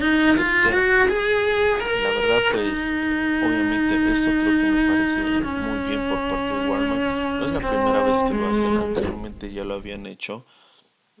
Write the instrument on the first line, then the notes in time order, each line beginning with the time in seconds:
cello
0.00 D#4
0.37 F4
0.72 F#4
1.08 G#4
1.80 A#4
2.53 D#4
5.42 C#4
7.62 C4
8.31 G#3